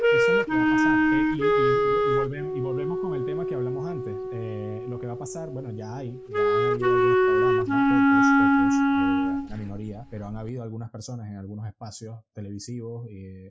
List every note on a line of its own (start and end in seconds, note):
0.00 0.45 A#4
0.47 1.37 D#4
1.38 2.27 G#4
2.27 6.31 F#4
6.31 6.76 G#4
6.80 7.66 F#4
7.66 9.46 C#4